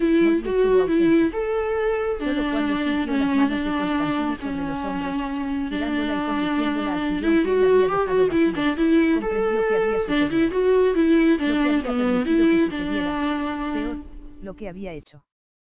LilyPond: \new Staff \with { instrumentName = "viola" } { \time 4/4 \tempo 4 = 137 e'4 fis'4 e'4 a'4~ | a'4 d'2 cis'4 | d'2 cis'2~ | cis'4 d'2.~ |
d'8 e'8 fis'4 g'8 fis'8 e'8 d'8 | e'4 a'2 d'8 e'8 | fis'4 e'4 d'4 b4 | e'4 d'2. | }